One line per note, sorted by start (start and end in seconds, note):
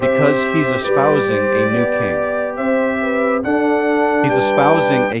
0.00 0.84 C4
0.00 3.42 G4
0.00 0.83 C5
0.00 0.84 E5
0.83 1.71 G3
0.83 1.26 B4
0.83 2.55 D5
1.27 1.70 C5
1.70 2.58 B3
1.70 2.56 D5
2.56 3.43 C4
2.56 2.99 C5
2.56 3.42 E5
3.01 3.43 B4
3.43 5.12 D4
3.43 4.27 D4
3.43 4.28 A4
3.43 4.29 F#5
4.27 5.12 G3
4.27 5.12 B4
4.27 5.12 G5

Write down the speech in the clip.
because he's espousing a new king. He's espousing a